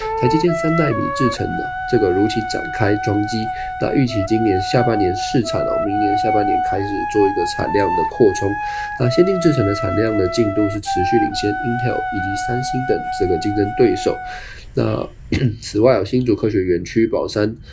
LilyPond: \new Staff \with { instrumentName = "flute" } { \time 4/4 \tempo 4 = 133 a'4 e''4 cis''4 fis''4~ | fis''1~ | fis''4 e''8 fis''2~ fis''8 | e''4 fis''2 gis''4~ |
gis''4 a''4 gis''2 | e''1 | g''4 fis''2.~ | fis''1 | }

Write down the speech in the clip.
台积电三纳米制成的这个如期展开装机，那预期今年下半年试产哦，明年下半年开始做一个产量的扩充。那先进制成的产量的进度是持续领先 Intel 以及三星等这个竞争对手。那此外新竹科学园区宝山